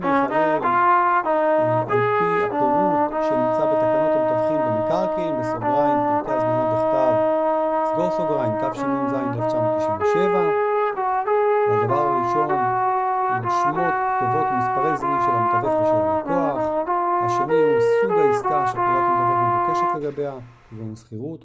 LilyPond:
\new Staff \with { instrumentName = "trombone" } { \time 4/4 \tempo 4 = 96 cis'8 dis'8 f'4 dis'4 gis'4 | d'4 dis'2.~ | dis'4 d'4 dis'2~ | dis'2 cis'4 dis'4 |
gis'4. fis'8 gis'4 f'4 | fis'4. f'8 fis'2 | f'4 dis'4 cis'8 dis'8 f'4 | ais'4 gis'8 fis'8 f'2 | }